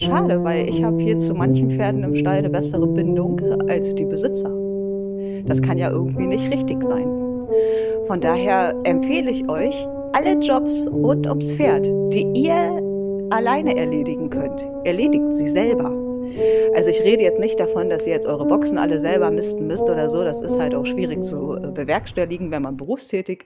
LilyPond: \new Staff \with { instrumentName = "tuba" } { \time 4/4 \tempo 4 = 88 f4 e4 c4 d4 | e8 f8 g2. | c4 c'4 b4 a4 | b4 c'4 cis'4 d'4 |
d4 g2. | b4 cis'4 d'4 b4 | a2. d'4 | gis4 ais4 b4 fis4 | }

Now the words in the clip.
schade, weil ich habe hier zu manchen Pferden im Stall eine bessere Bindung als die Besitzer. Das kann ja irgendwie nicht richtig sein. Von daher empfehle ich euch, alle Jobs rund ums Pferd, die ihr alleine erledigen könnt, erledigt sie selber. Also ich rede jetzt nicht davon, dass ihr jetzt eure Boxen alle selber misten müsst oder so. Das ist halt auch schwierig zu äh, bewerkstelligen, wenn man berufstätig